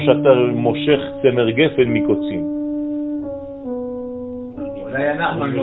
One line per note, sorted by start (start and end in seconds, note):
0.00 0.91 D4
0.93 1.84 C#4
1.85 3.21 D4
3.22 3.64 C#4
3.64 4.55 B3
4.56 5.46 C#4